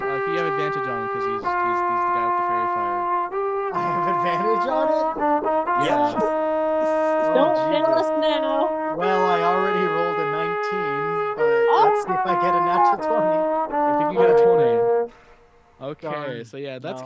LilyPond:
\new Staff \with { instrumentName = "trombone" } { \time 4/4 \tempo 4 = 127 g'2. f'4~ | f'2. g'4 | f'2 dis'4 d'8 dis'8 | f'8 d'8 dis'2.~ |
dis'2. gis'4~ | gis'1 | ais'4 gis'8 fis'8 f'4. dis'8~ | dis'4 d'4 ais2 | }